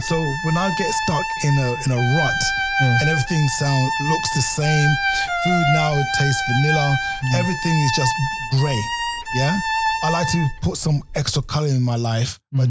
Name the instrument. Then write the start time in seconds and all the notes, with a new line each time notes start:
violin
0.00 A5
1.95 G5
3.26 A5
4.61 G5
5.27 F5
5.90 G5
7.22 A5
8.57 A#5
9.25 A5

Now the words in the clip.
So when I get stuck in a in a rut Yeah. and everything sound looks the same, food now tastes vanilla, Mm. everything is just grey. Yeah. I like to put some extra color in my life by Mm.